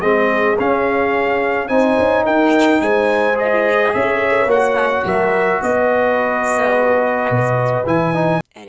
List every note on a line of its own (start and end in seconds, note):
0.00 0.56 G#3
0.00 0.57 C4
0.00 1.68 G#4
0.00 0.57 D#5
0.58 1.68 C#4
0.58 1.68 F5
1.68 1.96 C4
1.68 3.35 D#4
1.68 2.24 C5
1.68 2.24 G#5
1.98 2.26 C#4
2.24 2.81 D#4
2.24 2.80 A#4
2.24 2.81 G5
2.81 3.93 G#3
2.81 3.94 C5
2.81 3.37 G#5
3.35 4.47 G#4
3.35 3.93 D#5
3.93 4.46 C#4
3.93 5.05 C#5
3.93 4.49 E5
4.46 5.02 A#3
4.46 7.84 F#4
4.46 5.06 F#5
5.05 5.61 F#3
5.05 5.62 A#4
5.05 5.62 E5
5.62 7.30 B3
5.62 8.41 B4
5.62 7.87 D#5
7.30 7.86 B2
7.85 8.41 E3
7.85 8.13 E4
7.85 8.41 G#5
8.13 8.41 D#4